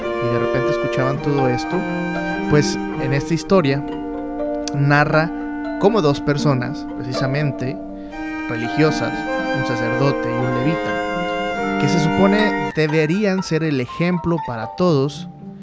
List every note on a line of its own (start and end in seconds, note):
0.00 1.15 A#3
0.00 1.15 F4
0.00 9.25 A#4
0.00 1.17 D5
1.15 1.73 D#3
1.15 3.49 D#4
1.15 3.49 G5
1.76 2.32 F3
2.32 2.90 G3
2.95 3.49 D#3
3.49 8.10 A#3
3.49 8.11 D4
3.49 8.11 F5
8.10 8.67 D#4
8.10 11.57 D#4
8.10 10.41 G5
8.69 9.26 D4
9.25 9.84 C4
9.25 11.56 C5
9.85 10.42 A#3
10.41 11.57 G#3
10.41 12.71 F5
11.56 12.71 G3
11.56 12.71 D4
11.56 12.71 A#4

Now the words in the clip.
y de repente escuchaban todo esto, pues en esta historia narra cómo dos personas, precisamente religiosas, un sacerdote y un levita, que se supone deberían ser el ejemplo para todos,